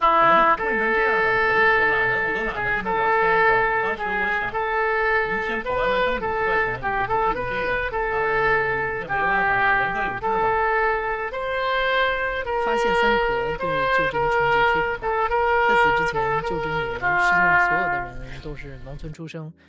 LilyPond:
\new Staff \with { instrumentName = "oboe" } { \time 4/4 \tempo 4 = 106 e'4 a'2.~ | a'8 gis'8 a'2 gis'4 | a'2 b'4 a'4 | g'8 a'8 b'4 a'2 |
g'2 a'2 | c''2 ais'2 | c''4 ais'4. a'8 ais'4~ | ais'8 a'8 ais'4 f'2 | }